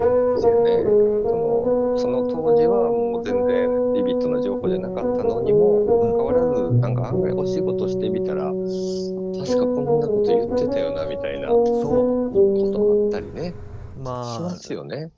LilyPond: \new Staff \with { instrumentName = "tuba" } { \time 4/4 \tempo 4 = 146 b4 ais4 gis4 ais4 | b2 ais2 | b2.~ b16 fis8.~ | fis16 b8 ais8 gis4 ais4 b8.~ |
b16 b,4 fis2~ fis8.~ | fis2. b4 | ais8 gis8 ais8 b8 cis'2 | ais4 b4 g4 gis4 | }